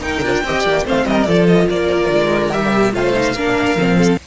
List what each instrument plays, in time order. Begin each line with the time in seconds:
0.00 viola D#4, cello D#4, violin A#4 G5
0.22 cello D4, viola F4
0.43 cello C4, viola G4, violin D#5
0.61 cello A#3, violin D5
0.84 cello A3, viola C4, violin C5 F5
1.05 cello G3, violin A#4 D#5
1.24 cello F3, viola F4, violin A4 D5
1.47 violin D#5
1.68 cello A#3, violin A#4 D5
2.12 cello G#3
2.51 cello G3, viola G4, violin E5
2.93 cello A3, viola F4, violin C5 F5
3.13 viola D#4
3.34 cello A#3, viola D4, violin A#4
3.75 cello F3, viola C4
3.97 violin A4